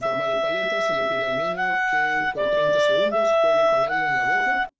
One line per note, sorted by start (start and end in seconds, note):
0.01 1.56 E5
1.56 2.34 F#5
2.35 3.10 D5
3.10 3.88 E5
3.88 4.66 F#5